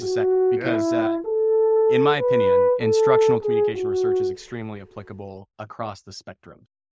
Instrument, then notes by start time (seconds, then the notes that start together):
horn
0.00 F#4
0.61 E4
1.24 A4
2.18 B4
2.79 A4
3.41 G#4
3.74 F#4